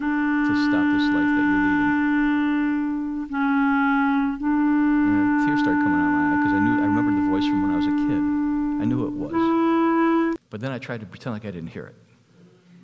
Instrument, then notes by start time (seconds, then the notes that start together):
clarinet
0.00 D4
3.29 C#4
4.37 D4
9.29 E4